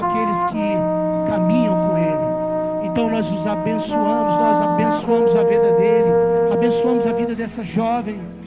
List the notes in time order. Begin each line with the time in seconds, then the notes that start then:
0.00 F4
0.52 D#4
3.88 D4
5.05 A#3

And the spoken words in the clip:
aqueles que caminham com Ele. Então nós os abençoamos, nós abençoamos a vida dele, abençoamos a vida dessa jovem.